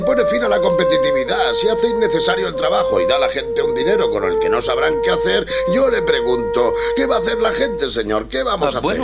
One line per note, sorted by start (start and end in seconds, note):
0.00 0.42 D5
0.42 1.25 C5
1.25 2.51 A#4
2.51 3.35 C5
3.37 4.18 A#4
4.18 4.60 A4
4.61 5.45 A#4
5.47 5.84 C5
5.84 7.94 A#4